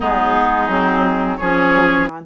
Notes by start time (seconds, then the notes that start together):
0.00 G#3 B3 D#4 G#4
0.68 F#3 C4
1.36 F3 C#4 G#4 C#5